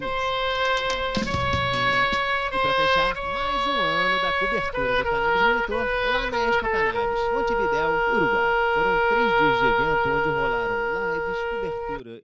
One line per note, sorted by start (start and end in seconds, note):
0.01 1.25 C5
1.25 2.51 C#5
2.51 3.14 C5
3.14 4.72 C#5
4.73 5.04 B4
5.04 5.67 A#4
5.70 6.32 B4
6.32 6.62 A#4
6.62 6.93 A4
6.93 11.98 A#4